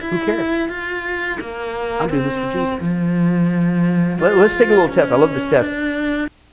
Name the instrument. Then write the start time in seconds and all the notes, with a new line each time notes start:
cello
0.00 E4
0.68 F4
1.40 A#3
2.09 C4
2.80 F3
4.18 F4
4.88 C#4
5.59 D4